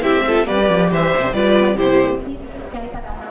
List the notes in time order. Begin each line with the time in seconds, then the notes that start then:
0.00 C4 E4 G4 E5
0.26 F4 A4
0.46 G3 G4 B4 D5
0.69 F3
0.90 E3 C5 E5
1.16 C3
1.33 G3 F4 B4 D5
1.76 C3 E4 G4 C5